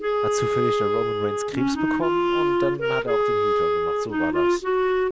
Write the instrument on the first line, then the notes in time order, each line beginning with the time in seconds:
clarinet
0.00 G#4
1.53 C#4
1.74 D#4
2.00 F4
2.78 A#4
3.05 G#4
4.08 D#4
4.32 F4
4.62 F#4